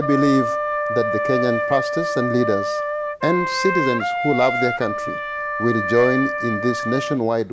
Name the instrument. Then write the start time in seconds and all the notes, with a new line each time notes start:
trumpet
0.00 D5
3.20 C5
3.99 F5
4.80 D5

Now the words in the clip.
believe that the Kenyan pastors and leaders and citizens who love their country will join in this nationwide